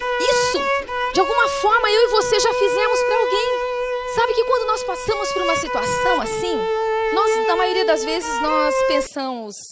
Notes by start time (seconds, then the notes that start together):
0.00 B4
0.54 C#5
0.87 B4
1.13 C#5
1.69 B4
5.08 C#5
5.65 B4
6.22 A4
8.20 A#4
8.47 C5